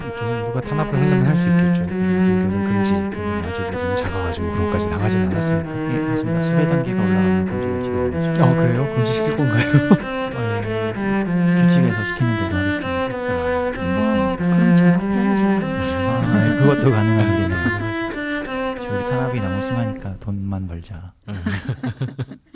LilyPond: \new Staff \with { instrumentName = "cello" } { \time 4/4 \tempo 4 = 96 ais4 gis8 fis8 f4 fis4 | g4 gis8 ais8 b8 ais8 gis4 | fis8 e8 dis4 e4 fis4 | b,4 e4 a4 d'4 |
c'8 ais8 a8 g8 f4 f'8 e'8 | d'8 c'8 b4 c'4 f4 | g4 c'4 d'4 e'4 | f'8 e'8 d'8 c'8 b4 c'4 | }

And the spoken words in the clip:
좀 누가 탄압을 하려면 할수 있겠죠. 예. 무슨 교는 금지. 근데 뭐 아직 우리는 작아가지고 그런까지 당하진 않았으니까. 예, 그렇습니다. 수배 단계가 올라가면 금지될지도 모르죠. 아 그래요? 금지 시킬 건가요? 뭐, 예, 규칙에서 시키는 대로 하겠습니다. 아 알겠습니다. 뭐, 그럼 전업해야죠. 뭐. 아, 예, 그것도 가능한 그것도 일이네요. 가능하죠. 지금 우리 탄압이 너무 심하니까 돈만 벌자.